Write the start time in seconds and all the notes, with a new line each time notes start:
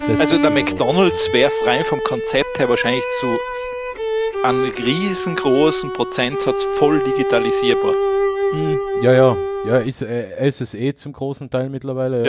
0.00 D4
0.80 A4
2.37 B4
3.97 A4
4.33 G4
4.74 F#4
6.30 G4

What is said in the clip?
Also der McDonalds wäre frei vom Konzept her wahrscheinlich zu einem riesengroßen Prozentsatz voll digitalisierbar. Mm, ja, ja, Ja, ist, äh, ist es eh zum großen Teil mittlerweile, ja.